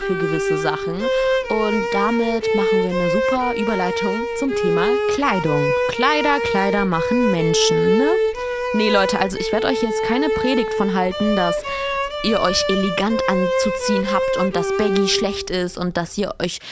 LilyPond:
\new Staff \with { instrumentName = "violin" } { \time 4/4 \tempo 4 = 124 g'2 c''4 ais'4~ | ais'4 a'4 c''4 ais'4~ | ais'4~ ais'16 gis'4. ais'8 b'8.~ | b'16 ais'2 b'4 a'8.~ |
a'4~ a'16 b'2 a'8.~ | a'2. d''4 | cis''4 d''2 c''4~ | c''8 b'8 c''4 g'2 | }